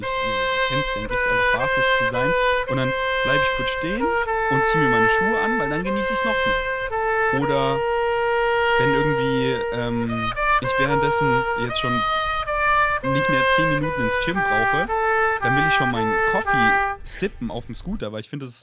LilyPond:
\new Staff \with { instrumentName = "oboe" } { \time 4/4 \tempo 4 = 113 c''2 b'4 c''4 | b'4 c''2~ c''8 ais'8 | a'2. c''4~ | c''4 a'4 ais'2~ |
ais'2. dis''8 d''8 | c''8 ais'4. dis''4. d''8~ | d''8 c''4. b'4 g'4 | a'4 g'4 a'4 g'4 | }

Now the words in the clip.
Ich, ihr, ihr kennt es, denke ich, einfach barfuß zu sein. Und dann bleibe ich kurz stehen und ziehe mir meine Schuhe an, weil dann genieße ich es noch mehr. Oder wenn irgendwie ähm, ich währenddessen jetzt schon nicht mehr zehn Minuten ins Gym brauche, dann will ich schon meinen Coffee sippen auf dem Scooter, weil ich finde, das ist